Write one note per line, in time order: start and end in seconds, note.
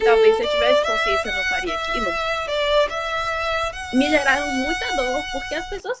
0.00 0.41 A4
0.43 0.83 D5
0.83 1.24 E5
1.24 1.66 F#5
1.66 2.47 E5
2.47 2.89 D5
2.89 3.72 E5
3.72 5.79 F#5